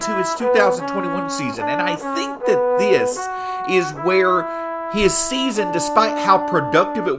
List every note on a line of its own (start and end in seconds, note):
0.00 0.39 E4
0.40 0.78 B3
0.78 1.57 C#4
1.59 1.99 D4
1.99 2.39 C#4
2.39 3.15 B3
3.15 3.94 F#4
3.96 5.54 E4
5.54 7.12 D4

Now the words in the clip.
to his 2021 season, and I think that this is where his season, despite how productive it